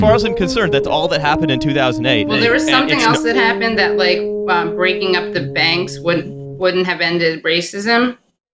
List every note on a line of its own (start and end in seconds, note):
0.01 0.21 G#3
0.21 0.40 A#3
0.40 0.61 C4
0.61 0.82 G#3
0.84 1.25 C#4
1.26 2.04 D#4
2.04 2.45 D4
2.49 3.30 D#4
3.30 3.71 G3
3.72 5.36 G#3
5.36 6.60 C#3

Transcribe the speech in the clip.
far as I'm concerned, that's all that happened in 2008. Well, there was something it's else that happened that like um, breaking up the banks wouldn't wouldn't have ended racism.